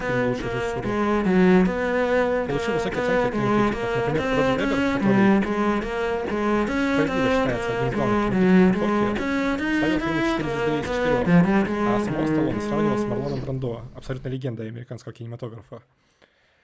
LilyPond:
\new Staff \with { instrumentName = "cello" } { \time 4/4 \tempo 4 = 144 b4 ais4 gis4 fis4 | b2 ais4 b4 | gis4 ais4 c'4 cis'4 | g4 gis4 ais4 gis4 |
cis'4 c'4 ais4 gis4 | fis4 gis4 cis'4 dis'4 | e'4 ais4 b4 f8 g8 | gis4 dis4 gis2 | }